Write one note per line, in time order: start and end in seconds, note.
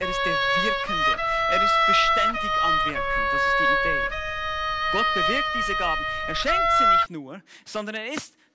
0.00 0.87 C#5
0.87 1.16 D#5
1.17 2.33 E5
2.33 2.91 D#5
2.94 4.10 C#5
4.10 6.45 D#5
6.47 7.05 E5